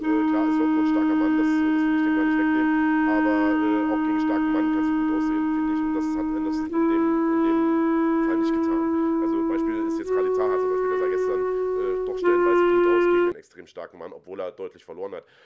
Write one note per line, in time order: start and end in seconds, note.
0.00 6.67 D#4
6.69 10.03 E4
10.03 12.21 F#4
12.21 13.32 F4